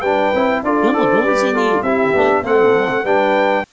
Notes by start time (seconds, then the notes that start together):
0.00 G3 D4 B4 G5
0.34 C4 E4
0.62 D4 F4 A4 D5
0.93 A4 C5
1.22 G3 G4 B4
1.52 F4 A4
1.82 C4 E4 G4 E5
2.12 B3 D4
2.43 A3 C4 A4 F#5
3.03 G3 D4 B4 G5